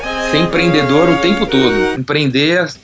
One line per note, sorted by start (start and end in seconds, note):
0.00 0.51 C4
0.00 1.47 G#4
0.00 0.50 D#5
0.00 0.48 G#5
0.50 1.50 C#4
0.50 1.46 C#5
0.50 1.49 F5
1.46 1.96 D#4
1.46 1.96 F#4
1.46 1.95 A#4
1.46 1.96 F#5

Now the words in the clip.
ser empreendedor o tempo todo, empreender